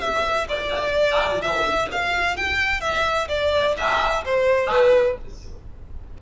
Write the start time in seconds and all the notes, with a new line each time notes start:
0.00 E5
0.48 D5
1.41 E5
1.91 F5
2.36 G5
2.80 E5
3.28 D5
3.77 E5
4.24 C5
4.70 B4